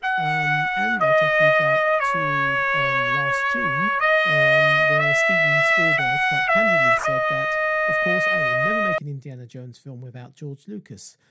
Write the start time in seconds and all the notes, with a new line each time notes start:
0.02 F#5
1.00 D#5
2.00 C#5
4.00 D#5
4.99 E5
5.98 F#5
6.48 E5
7.03 D#5